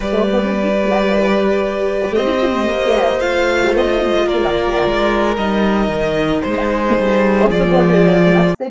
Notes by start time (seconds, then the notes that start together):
0.00 G3 G4 B4 D5
2.15 C4 C5 D#5
2.68 A#3
3.19 A3 F4 F5
3.77 D#5
4.25 A#3 A#4 D5
4.85 G#3
5.37 G3 D#4 D#5
5.87 D#3
6.41 G#3 G#4 C5
6.98 G3
7.48 F3 F4 D5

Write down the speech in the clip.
så går du litt lenger opp. Og da, like, da går du ikke like langt ned. og så går du neste